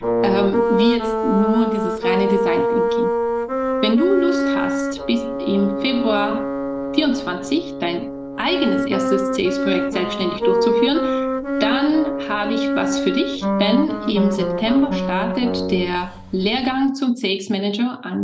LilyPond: \new Staff \with { instrumentName = "bassoon" } { \time 4/4 \tempo 4 = 121 ais,4 ais4 a2 | ais2. c'4 | cis'2 cis2~ | cis1~ |
cis4 cis'4 c'4 cis'4 | gis4 ais4 c'4 cis'4 | cis4 cis'2 g4 | gis8 fis8 f8 cis8 fis4 fis,4 | }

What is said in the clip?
ähm, wie jetzt nur dieses reine Design Thinking. Wenn du Lust hast, bis im Februar 24 dein eigenes erstes CX-Projekt selbstständig durchzuführen, dann habe ich was für dich, denn im September startet der Lehrgang zum CX-Manager an